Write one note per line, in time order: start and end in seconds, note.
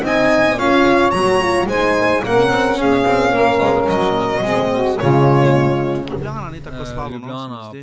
0.00 0.57 C4
0.00 0.55 D#4
0.00 0.57 D#5
0.00 0.58 G#5
0.57 1.12 C#4
0.57 1.13 F4
0.57 1.67 C#5
0.57 1.10 F5
1.10 1.66 F#3
1.10 1.40 F#4
1.10 1.65 A#5
1.40 1.68 F4
1.66 2.21 G#3
1.66 2.24 D#4
1.66 2.23 C5
1.66 2.24 G#5
2.23 2.50 A#3
2.23 4.43 C#4
2.23 2.78 A#4
2.23 2.80 F#5
2.50 2.76 C4
2.76 3.04 C#4
2.76 3.32 G#4
2.76 3.88 F5
3.05 3.32 C4
3.32 3.60 A#3
3.32 4.42 A#4
3.60 3.88 G#3
3.88 4.42 F#3
3.88 4.98 D#5
4.42 4.97 G#3
4.42 4.96 C4
4.42 4.69 G#4
4.72 4.99 F#4
4.96 6.12 C#3
4.96 6.06 G#3
4.96 6.09 F4
4.96 6.08 C#5